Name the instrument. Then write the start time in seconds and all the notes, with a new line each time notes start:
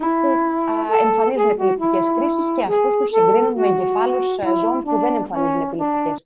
saxophone
0.00 E4
0.88 A4
1.34 G#4
1.56 F#4
1.77 E4
2.67 G#4
3.10 A4
3.53 F#4
4.40 E4
4.83 D4
5.29 C#4
5.75 D4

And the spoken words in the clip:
που εμφανίζουν επιληπτικές κρίσεις και αυτούς τους συγκρίνουν με εγκεφάλους ε, ζώων που δεν εμφανίζουν επιληπτικές